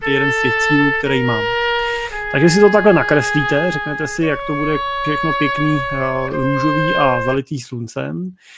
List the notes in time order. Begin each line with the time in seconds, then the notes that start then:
0.01 A4
1.04 A#4
2.11 G#4
4.21 C#5
6.31 C5